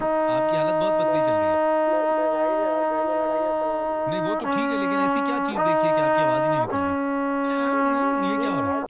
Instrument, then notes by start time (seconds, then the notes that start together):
trombone
0.00 D#4
4.43 C#4
5.56 D#4
6.70 C#4